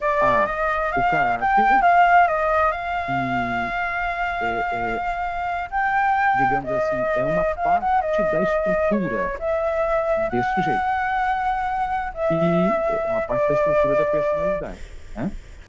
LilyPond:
\new Staff \with { instrumentName = "flute" } { \time 4/4 \tempo 4 = 131 d''4 dis''4 f''4 g''4 | f''4 dis''4 f''2~ | f''1~ | f''8 g''2 dis''4.~ |
dis''8 f''8 fis''8 dis''2 cis''8~ | cis''8 e''2 fis''4.~ | fis''2~ fis''8 e''4.~ | e''4 d''2. | }